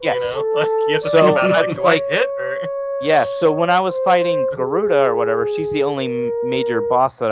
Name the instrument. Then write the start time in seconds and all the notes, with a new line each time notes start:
horn
0.00 B4
0.33 A4
1.02 D5
1.74 C#5
3.87 C5
4.55 G#4
5.97 A#4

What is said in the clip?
Yes. You know, like you have to So, think about it. Like, do like- I hit or? Yeah, so when I was fighting Garuda or whatever, she's the only major boss that